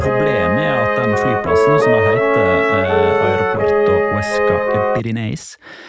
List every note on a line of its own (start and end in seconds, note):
0.00 1.43 G#3
0.00 1.07 G#4
0.00 1.44 C5
0.00 1.46 D#5
1.12 1.44 F#4
1.44 2.87 A3
1.44 1.79 E4
1.44 4.29 C#5
1.44 1.81 C#5
1.81 2.17 D#4
1.81 2.15 D#5
2.15 2.88 C#4
2.15 2.85 E5
2.85 3.21 G#3
2.85 3.58 A4
2.85 3.56 F#5
3.21 3.57 F#3
3.58 5.00 G#3
3.58 4.65 G#4
3.58 5.00 D#5
4.29 5.00 C5
4.66 5.00 F#4